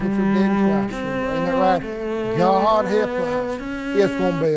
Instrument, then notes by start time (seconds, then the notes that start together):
cello
0.00 G3
0.91 C4
1.82 A3
2.69 B3
3.59 C#4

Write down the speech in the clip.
which are dead in Christ shall. Ain't that right? God help us. It's going to be